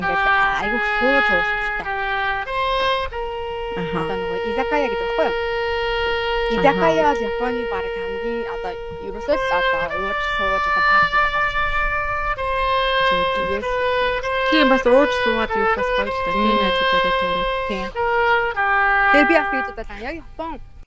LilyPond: \new Staff \with { instrumentName = "oboe" } { \time 4/4 \tempo 4 = 97 g'4 gis'2 g'4 | c''4 ais'2.~ | ais'1~ | ais'2. c''4 |
d''1 | c''2 b'4 c''4 | b'4 a'8 b'8 c''2~ | c''4 ais'4 g'2 | }